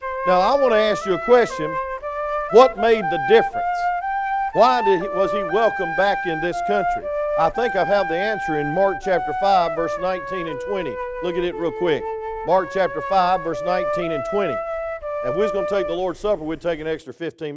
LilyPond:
\new Staff \with { instrumentName = "flute" } { \time 4/4 \tempo 4 = 120 c''4 d''4 e''4 c''4 | d''4 e''8 f''16 e''16 g''4 f''4 | g''4 a''4 d''4 g''4~ | g''4 f''4 d''4 g''4~ |
g''2 fis''4 e''8 d''8 | cis''4 b'2 a'4~ | a'4 cis''2 d''4 | e''2 d''2 | }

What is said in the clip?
Now, I want to ask you a question. What made the difference? Why did he, was he welcomed back in this country? I think I have the answer in Mark chapter 5, verse 19 and 20. Look at it real quick. Mark chapter 5, verse 19 and 20. Now, if we was going to take the Lord's Supper, we'd take an extra 15